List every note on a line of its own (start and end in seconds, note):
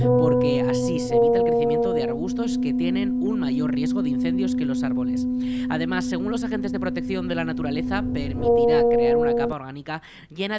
0.00 1.09 B3
1.09 2.18 A#3
2.18 8.42 B3
8.42 9.51 A#3